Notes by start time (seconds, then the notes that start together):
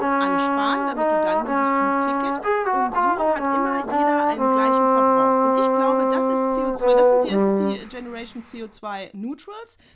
0.00 C#4
0.96 D#4
1.45 C#4
2.43 G#4
2.65 F#4
2.94 F4
3.17 D#4
3.38 C#4
3.90 D4
4.37 C4
6.79 B3
7.29 G3